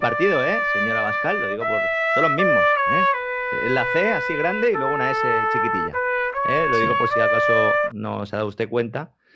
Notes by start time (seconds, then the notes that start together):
0.00 D5
1.60 E5
2.38 D5
2.76 C#5
3.13 B4
4.73 A4
5.93 B4
6.33 C#5
7.10 D5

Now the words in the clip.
partido, ¿eh? Señora Bascal, lo digo por... Son los mismos, ¿eh? La C así grande y luego una S chiquitilla. ¿Eh? Lo digo por si acaso no se ha dado usted cuenta.